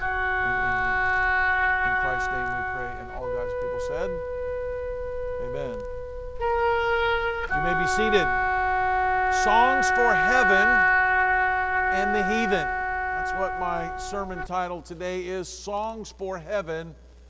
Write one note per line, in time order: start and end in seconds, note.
0.00 3.19 F#4
3.19 6.39 B4
6.39 7.46 A#4
7.49 14.45 F#4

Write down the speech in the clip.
and in me. In Christ's name we pray, and all God's people said, Amen. You may be seated. Songs for Heaven and the Heathen. That's what my sermon title today is Songs for Heaven